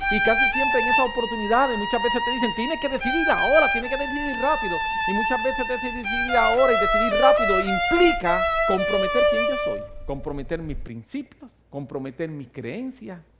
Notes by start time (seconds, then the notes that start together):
0.00 G5
0.53 A5
1.05 A#5
3.00 G5
3.83 A5
6.03 G5
6.28 F5
6.57 E5
7.11 D5
7.37 E5
7.65 F5
8.25 E5
8.77 D5